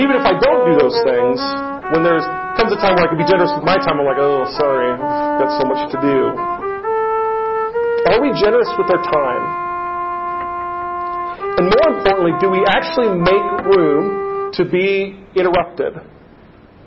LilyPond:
\new Staff \with { instrumentName = "trombone" } { \time 4/4 \tempo 4 = 132 cis'4 b4 ais8 b8 cis'4 | fis'2 e'4 d'4 | cis'4 fis'4 e'4 d'4~ | d'4 e'4 f'8 g'8 a'4~ |
a'4 ais'4 e'4 f'4~ | f'1~ | f'4 g'2 f'4 | e'4 f'4 g'2 | }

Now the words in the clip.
even if I don't do those things, when there comes a time where I can be generous with my time, I'm like, oh, sorry, I've got so much to do. Are we generous with our time? And more importantly, do we actually make room to be interrupted?